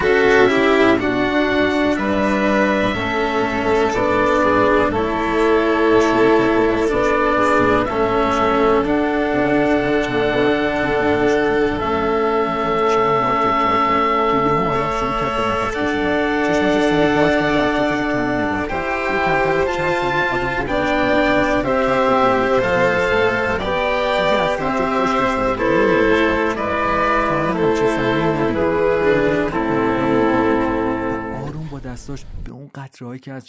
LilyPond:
<<
  \new Staff \with { instrumentName = "oboe" } { \time 4/4 \tempo 4 = 61 e''4 fis''4 e''2 | d''4 cis''2 d''4 | e''4 fis''2. | e''1 |
fis''2. g''4 | a''4 g''4 e''4 f''4 | g''4 e''4 c''4 d''4 | c''4 b'4 a'2 | }
  \new Staff \with { instrumentName = "violin" } { \time 4/4 a'8 g'8 fis'4 b'4 a'4~ | a'8 gis'8 a'2~ a'8 gis'8 | a'1~ | a'2. cis''4 |
d''2. c''4~ | c''4 d''4 c''2 | d''4 c''4 e'4 b'4 | a'4 gis'4 e'2 | }
  \new Staff \with { instrumentName = "cello" } { \time 4/4 fis'8 e'8 d'2 cis'4 | d'4 e'2 d'4 | cis'4 d'2. | cis'2. a'4~ |
a'2. g'4 | f'4 d'4 g'4 a'4 | g'2 a'4 e'4~ | e'4. d'8 c'2 | }
  \new Staff \with { instrumentName = "bassoon" } { \time 4/4 cis'4 d'4 g4 a4 | b4 a2 b4 | a4 d'4 d2 | a1 |
d'2. e'4 | f'4 b4 c'4 f8 a8 | b4 c'4 b8 a8 gis4 | a4 e4 a,2 | }
>>